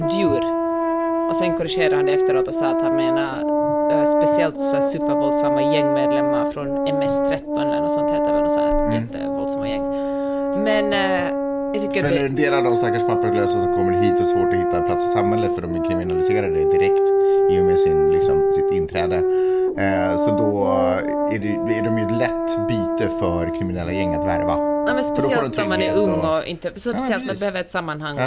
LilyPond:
\new Staff \with { instrumentName = "horn" } { \time 4/4 \tempo 4 = 73 e'2 fis'4 e'4 | d'4. cis'8 d'2 | cis'4 d'2 cis'4~ | cis'2. f'4~ |
f'2. e'8 fis'8 | g'2. fis'4 | d'4 c'8 d'8 e'2~ | e'4 d'2 dis'4 | }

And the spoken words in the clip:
djur. Och sen korrigerade han det efteråt och sa att han menar eh, speciellt så här supervåldsamma gängmedlemmar från MS-13 eller något sånt heter väl, något så här Mm. jättevåldsamma gäng. Men eh, jag tycker För det... en del av de stackars papperslösa som kommer hit är svårt att hitta plats i samhället för de är kriminaliserade direkt i och med sin, liksom, sitt inträde. Eh, så då är, det, är de ju ett lätt byte för kriminella gäng att värva. Ja, men speciellt om man är ung och- och, inte... Så speciellt man behöver ett sammanhang Ja.